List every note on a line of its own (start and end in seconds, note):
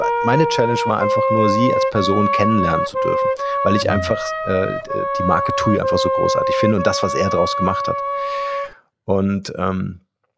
0.00 0.94 A#4
0.99 1.92 C5
1.92 2.89 C#5
2.93 3.36 C5
3.36 3.84 C#5
3.87 4.84 D#5
4.86 5.79 C#5
5.79 6.75 C5
6.75 8.68 C#5